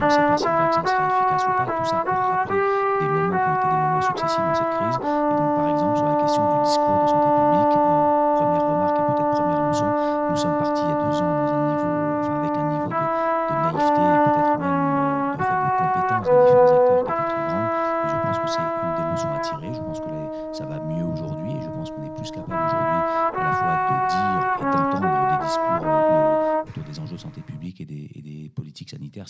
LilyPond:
\new Staff \with { instrumentName = "trombone" } { \time 4/4 \tempo 4 = 72 d'8 e'8 fis'4 e'8 fis'8 g'4 | fis'4 e'4 d'2~ | d'1~ | d'2.~ d'8 e'8~ |
e'8 d'4 cis'4 fis'4 b8~ | b8 e'2. dis'8~ | dis'2. e'4 | fis'4. cis'8 fis'8 e'8 dis'4 | }